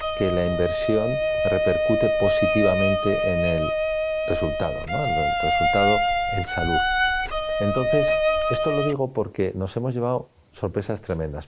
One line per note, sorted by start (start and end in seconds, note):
0.00 4.86 D#5
4.87 6.46 F5
6.46 7.28 F#5
7.30 8.92 D#5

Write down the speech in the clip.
que la inversión repercute positivamente en el resultado, en el resultado en salud. Entonces, esto lo digo porque nos hemos llevado sorpresas tremendas.